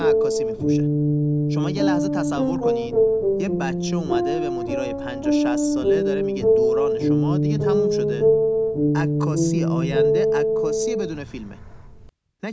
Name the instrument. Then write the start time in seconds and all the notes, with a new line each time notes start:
tuba
0.00 A3
0.60 D3
1.76 D4
2.36 C4
2.61 A#3
2.92 A3
3.21 G3
3.47 F3
4.09 F4
4.68 C#4
5.23 D4
5.82 G3
6.41 A3
7.00 D3
7.59 G#3
8.19 A3
8.74 D3
9.32 E3
9.92 A3